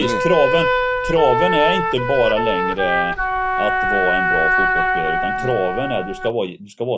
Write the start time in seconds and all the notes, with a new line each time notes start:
0.00 B4
1.16 A4
1.96 B4
2.35 A4
2.77 G4
3.16 F#4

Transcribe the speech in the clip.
precis, kraven, kraven är inte bara längre att vara en bra fotbollsspelare utan kraven är att du ska vara, du ska vara